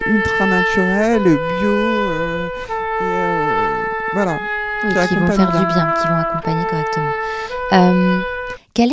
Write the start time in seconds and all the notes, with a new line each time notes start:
0.00 A4
1.12 B4
2.68 A4
4.27 G#4
5.35 E4
6.43 A4
7.50 B4